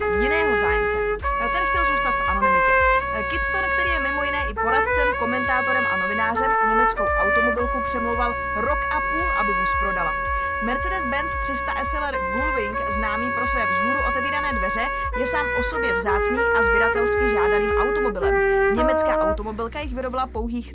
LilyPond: \new Staff \with { instrumentName = "trumpet" } { \time 4/4 \tempo 4 = 99 gis'2 cis''2 | c''4 cis''2~ cis''8 a'8 | b'8 cis''2 a'4 d''8~ | d''8 cis''2.~ cis''8~ |
cis''1 | c''4 cis''2.~ | cis''4 b'4 ais'8 gis'8 ais'4 | gis'2 g'4 dis'4 | }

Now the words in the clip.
jiného zájemce. Ten chtěl zůstat v anonymitě. Kidston, který je mimo jiné i poradcem, komentátorem a novinářem, německou automobilku přemlouval rok a půl, aby vůz prodala. Mercedes-Benz 300 SLR Gullwing, známý pro své vzhůru otevírané dveře, je sám o sobě vzácný a sběratelsky žádaným automobilem. Německá automobilka jich vyrobila pouhých